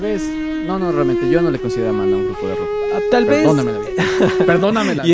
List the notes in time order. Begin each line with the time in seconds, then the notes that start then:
0.00 D#4
0.79 F4
1.58 F#4
2.33 G#4
3.86 F#4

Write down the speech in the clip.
vez. No, no, realmente yo no le considero a Maná un grupo de rock. Ah, Tal vez. Perdóname la vida. Y